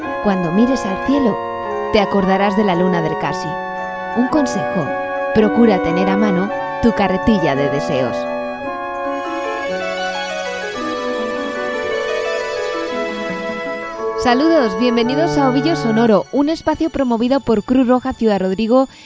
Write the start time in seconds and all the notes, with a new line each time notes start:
0.00 C#4 F4 C#5 G#5
0.55 B3
1.11 A#3 A#5
1.63 G#3
2.18 F#3 F#4
2.73 G#3
3.24 F#3 A5
4.29 B3 D5 G#5
4.84 C#4 C#5
5.36 D4 B4 F#5
6.45 C#4 C#5 A5
7.52 B3 D5 G#5
8.58 C#4 C#5
8.64 F4
9.67 F#3 F#4 F#5
10.73 B3 B4 D5
11.83 A3
12.86 G#3 E4 E5
13.94 A3 A4 C#5
15.02 D3 D4 F#5
15.59 C#4